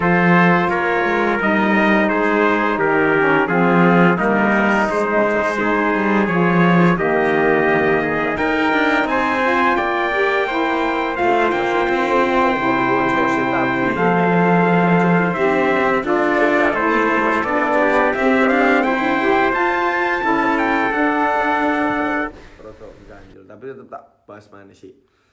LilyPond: <<
  \new Staff \with { instrumentName = "trumpet" } { \time 4/4 \tempo 4 = 86 c''4 cis''4 dis''4 c''4 | ais'4 gis'4 ais'4 c''4~ | c''4 cis''4 dis''2 | g''4 gis''4 g''2 |
f''8 g''2.~ g''8 | f''2 e''4 d''4 | c''4 d''4 e''8 f''8 g''4 | a''4. g''8 fis''2 | }
  \new Staff \with { instrumentName = "trumpet" } { \time 4/4 a'4 ais'2 gis'4 | g'4 f'4 dis'2 | gis'2 g'4. gis'8 | ais'4 c''4 d''4 c''4~ |
c''1~ | c''2. a'4~ | a'4. g'4. c''4~ | c''4 a'2. | }
  \new Staff \with { instrumentName = "saxophone" } { \time 4/4 f'2 dis'2~ | dis'8 cis'8 c'4 ais4 gis4 | dis'4 f'4 ais2 | dis'4. f'4 g'8 e'4 |
f'2 e'2 | a'2 g'4 f'4 | e'4 d'4 c'4. g'8 | f'4 e'4 d'2 | }
  \new Staff \with { instrumentName = "cello" } { \time 4/4 f4 ais8 gis8 g4 gis4 | dis4 f4 g4 gis4~ | gis8 g8 f4 dis2 | dis'8 d'8 c'4 ais2 |
a8 ais8 c'4 c2 | f2 c'4 d'4 | a4 b4 c'8 d'8 e'4 | f'4 cis'4 d'2 | }
>>